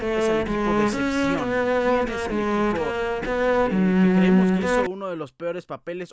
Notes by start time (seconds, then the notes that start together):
0.00 A3
0.47 G#3
0.92 C#4
1.38 B3
2.08 A#3
2.29 G#3
2.76 A#3
3.25 B3
3.70 F#3
4.62 B3